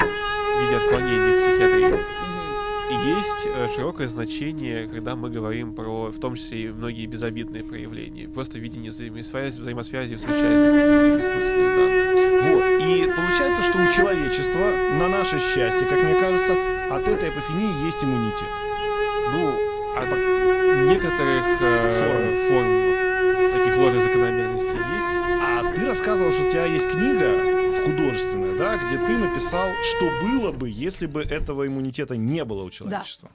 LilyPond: \new Staff \with { instrumentName = "cello" } { \time 4/4 \tempo 4 = 63 gis'4 fis'4 gis'2 | dis'1~ | dis'2~ dis'8. d'4 fis'16~ | fis'4.~ fis'16 f'4 fis'4~ fis'16~ |
fis'2 gis'2~ | gis'4 fis'4 f'4 fis'4~ | fis'2 f'4 fis'4~ | fis'2 f'4 ais'4 | }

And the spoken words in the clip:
в виде отклонений в психиатрии. Мгм. Есть э, широкое значение, когда мы говорим про, в том числе, и многие безобидные проявления. Просто видение взаимосвязи, взаимосвязи случайных или бессмысленных данных. Вот. И получается, что у человечества, на наше счастье, как мне кажется, от этой апофении есть иммунитет. Ну, от некоторых э, Форм. форм таких ложных закономерностей есть. А ты рассказывал, что у тебя есть книга в художественная, да, где ты написал, что было бы, если бы этого иммунитета не было у человечества.